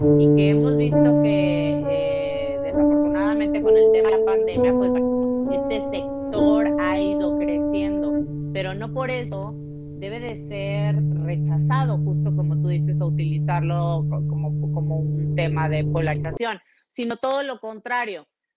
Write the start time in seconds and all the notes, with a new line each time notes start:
0.00 D3
0.91 D4
1.82 C#4
2.73 D4
3.62 A3
4.55 B3
5.45 C#4
6.37 D4
8.19 D3